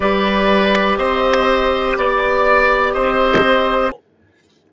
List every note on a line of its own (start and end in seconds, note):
0.00 0.97 G3
0.00 3.92 G4
0.00 0.98 B4
0.00 0.97 D5
0.97 1.95 C4
0.97 1.97 C5
0.97 1.95 D#5
1.96 2.94 B3
1.96 2.92 D5
1.96 2.93 D5
2.92 3.92 C4
2.92 3.91 C5
2.92 3.90 D#5